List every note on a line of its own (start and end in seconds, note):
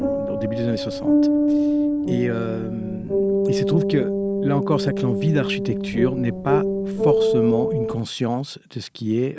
0.00 1.03 C#4
1.03 2.05 D4
2.05 3.08 F#3
3.08 5.93 G3
5.96 6.45 F#3
6.45 6.97 G3
6.97 7.99 A3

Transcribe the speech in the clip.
au début des années 60. Et euh, il se trouve que là encore, c'est que l'envie d'architecture n'est pas forcément une conscience de ce qui est